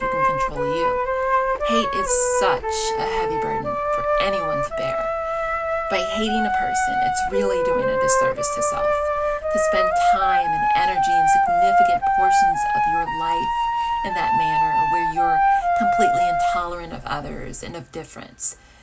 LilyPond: \new Staff \with { instrumentName = "flute" } { \time 4/4 \tempo 4 = 115 c''4 b'4 c''4 d''8 cis''8 | b'4 a'2 d''4~ | d''4 e''2. | fis''2 b'4 c''4 |
d''2 dis''4 f''8 g''8 | gis''4 g''4 f''4 g''4 | gis''4 ais''2 a''4~ | a''4 g''4 f''2 | }